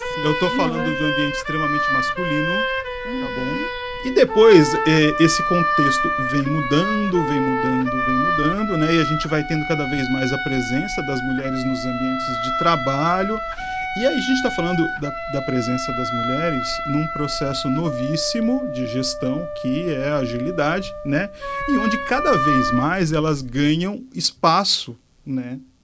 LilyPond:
\new Staff \with { instrumentName = "oboe" } { \time 4/4 \tempo 4 = 84 b'4 c''4 d''4 c''4 | b'2 a'4 d''4~ | d''4 cis''4 a'4 d''4 | e''4 fis''2. |
e''2. fis''4~ | fis''4 e''2.~ | e''4 d''2.~ | d''2 cis''4 d''4 | }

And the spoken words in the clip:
Eu estou falando de um ambiente extremamente masculino. Tá uhum. Tá bom? E depois é, esse contexto vem mudando, vem mudando, vem mudando, né? E a gente vai tendo cada vez mais a presença das mulheres nos ambientes de trabalho. E aí a gente está falando da, da, presença das mulheres num processo novíssimo de gestão, que é a agilidade, né? E onde cada vez mais elas ganham espaço, né?